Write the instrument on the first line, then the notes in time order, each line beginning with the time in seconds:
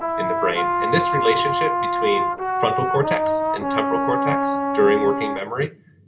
trombone
0.00 E4
0.55 F4
2.38 F#4
3.01 D#4
3.59 C#4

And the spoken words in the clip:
in the brain. And this relationship between frontal cortex and temporal cortex during working memory,